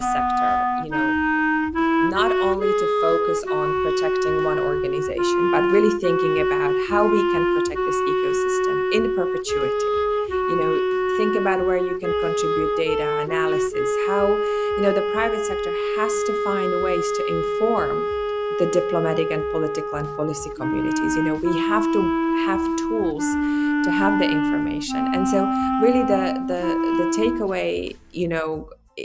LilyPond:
\new Staff \with { instrumentName = "clarinet" } { \time 4/4 \tempo 4 = 70 b4 dis'4 e'8 fis'8 gis'4 | fis'2 f'4 fis'4 | f'4 fis'2 gis'4 | fis'2 gis'4 a'8 fis'8 |
gis'1~ | gis'1 | dis'4 e'2 d'4~ | d'4 c'2 e'4 | }